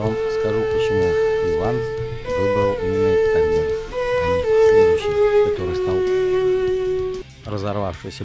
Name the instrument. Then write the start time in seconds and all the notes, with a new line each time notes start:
viola
0.01 A4
2.24 B4
2.77 A4
3.91 B4
4.43 A4
4.99 G#4
5.57 F#4